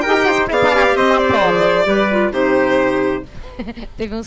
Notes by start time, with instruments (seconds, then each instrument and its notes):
0.00 clarinet G4, trumpet A#4, violin G5
0.06 bassoon D#4
0.27 trumpet C5
0.49 bassoon B3, clarinet G#4, trumpet D5, violin F5
0.72 clarinet G4
0.94 bassoon C4, trumpet C5, violin D#5
1.18 violin D5
1.40 bassoon F3, clarinet G#4
1.84 bassoon G3, clarinet G4, trumpet B4
2.10 clarinet F4
2.31 bassoon C3, clarinet D#4, trumpet G4, violin C5